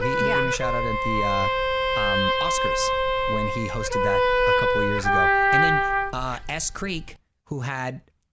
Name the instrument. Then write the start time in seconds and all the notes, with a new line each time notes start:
oboe
0.00 B4
0.59 C5
3.90 B4
5.03 G4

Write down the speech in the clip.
He, he Yeah. gave me a shout out at the uh, um, Oscars when he hosted that a couple of years ago. And then uh, S Creek, who had